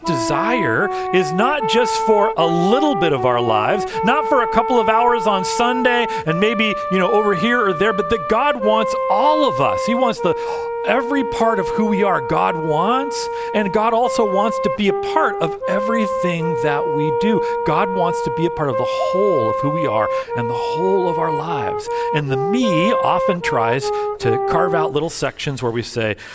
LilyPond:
\new Staff \with { instrumentName = "saxophone" } { \time 4/4 \tempo 4 = 77 e'4 fis'4 a'4 g'4 | fis'4 a'2. | d''2. c''4~ | c''4 ais'2.~ |
ais'2 c''4 g'4 | c''4 ais'2. | c''2 ais'4. gis'8 | ais'8 g'8 c''4 ais'8 gis'8 g'4 | }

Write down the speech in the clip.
desire is not just for a little bit of our lives, not for a couple of hours on Sunday and maybe, you know, over here or there, but that God wants all of us. He wants the every part of who we are, God wants, and God also wants to be a part of everything that we do. God wants to be a part of the whole of who we are and the whole of our lives. And the me often tries to carve out little sections where we say,